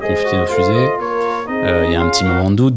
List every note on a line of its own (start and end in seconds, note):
0.00 0.50 G#3
0.00 0.24 G#4
0.00 0.99 C5
0.00 0.49 D#5
0.24 0.48 F#4
0.48 0.99 A3
0.48 1.45 F4
0.48 0.74 F5
0.74 0.98 D#5
0.99 1.48 A#3
0.99 1.48 A#4
0.99 1.47 C#5
1.45 1.97 C4
1.45 1.94 D#4
1.45 2.21 G#4
1.45 1.96 D#5
1.97 2.43 C#4
1.97 2.23 F4
1.97 2.43 F5
2.21 2.43 F#4
2.21 2.43 A#4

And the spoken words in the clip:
confié nos fusées, euh, il y a un petit moment de doute.